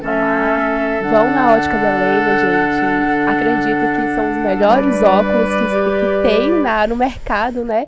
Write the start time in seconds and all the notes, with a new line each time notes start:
0.00 A3 C#4 A4 E5
1.01 D3 D4 F#5
4.66 G3 B4 D5
5.70 G4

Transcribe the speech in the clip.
Vamos lá. Vão na Óticas Helena, gente. Acredito que são os melhores óculos que, que tem na, no mercado, né?